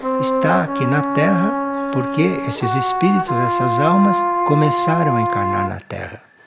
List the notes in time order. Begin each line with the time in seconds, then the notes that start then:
0.00 C4
0.64 C#4
2.62 F#4
3.27 F4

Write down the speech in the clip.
está aqui na Terra porque esses espíritos, essas almas, começaram a encarnar na Terra.